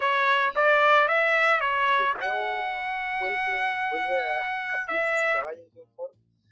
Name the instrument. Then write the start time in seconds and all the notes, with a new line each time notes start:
trumpet
0.00 C#5
0.55 D5
1.08 E5
1.60 C#5
2.20 F#5
4.87 E5